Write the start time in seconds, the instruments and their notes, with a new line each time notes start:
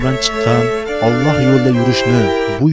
0.00 cello A3, viola A4, violin C#5 E5
0.85 cello D4, violin D5 F5
1.73 cello E4, viola G4, violin C5 G5
2.16 violin A#4